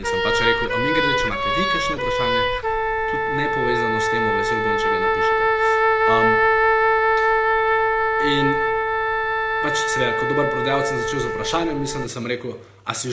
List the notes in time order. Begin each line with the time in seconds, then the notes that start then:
0.03 A#4
0.68 B4
1.31 C#5
1.97 B4
2.62 A4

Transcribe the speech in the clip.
In sem pač rekel, a mi gre, če imate vi kakšno vprašanje, tudi ne povezano s tem, vesel bom, če ga napišete. Um, in pač, seveda, kot dober prodajalec sem začel z vprašanjem, mislim, da sem rekel, a si